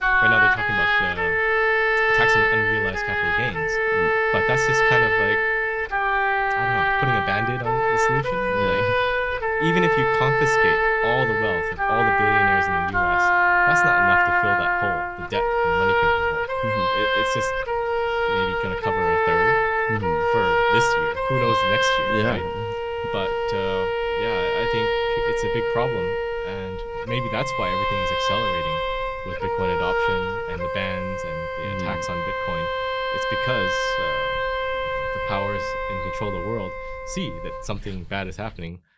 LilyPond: \new Staff \with { instrumentName = "oboe" } { \time 4/4 \tempo 4 = 51 fis'8 gis'8 a'4. gis'8 a'4~ | a'4 g'4. a'8 b'4 | a'2 g'4 f'4~ | f'4 ais'4 c''4 ais'4 |
a'4 ais'4 c''4 ais'4~ | ais'2. c''4~ | c''4 ais'4 c''2~ | c''1 | }